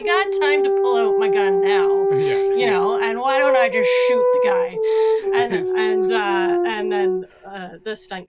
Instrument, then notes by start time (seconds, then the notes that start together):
horn
0.00 G#4
0.23 G4
3.24 C5
3.71 B4
4.72 A4
5.22 G4
5.49 F#4
6.23 F4
6.76 F#4